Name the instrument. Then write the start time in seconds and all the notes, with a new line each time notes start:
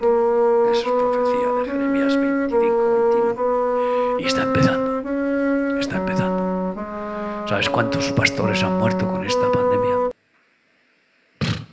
bassoon
0.00 A#3
0.82 B3
1.65 C#4
2.50 A#3
3.35 B3
4.22 C4
5.03 C#4
5.92 F#3
6.75 G#3
7.60 C#3
8.40 F#3
9.25 B3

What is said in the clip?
Eso es profecía de Jeremías 25, 29. Y está empezando, está empezando. ¿Sabes cuántos pastores han muerto con esta pandemia?